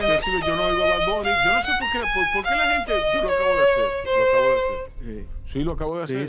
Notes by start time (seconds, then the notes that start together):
0.00 D#5
0.21 A#5
0.41 D#5
1.23 F5
1.63 F#5
1.81 A#5
2.02 G#5
2.44 F5
2.87 D#5
3.28 C#5
4.05 C5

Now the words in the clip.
Hay que decirlo. Yo no oigo a Bad Bunny. Yo no sé por qué, por, por qué la gente. Yo lo acabo de hacer. Lo acabo de hacer. Sí. Sí, lo acabo de hacer.